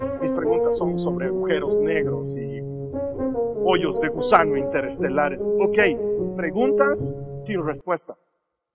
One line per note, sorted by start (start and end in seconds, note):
0.00 0.19 C#4
0.19 0.39 C4
0.44 0.80 A#3
0.80 1.20 F3
1.22 1.62 F#3
1.65 2.02 G#3
2.02 2.92 C#3
2.92 3.13 C#4
3.18 3.34 C4
3.34 3.54 A#3
3.54 3.74 G#3
3.76 3.94 F#3
3.94 4.14 A#3
4.16 4.37 B3
4.37 4.56 G#3
4.56 4.97 C#4
4.98 5.38 F#3
5.38 5.78 G#3
5.79 5.97 A#3
5.97 6.17 G#3
6.18 6.57 F#3
6.57 6.97 G#3
6.99 7.80 C#3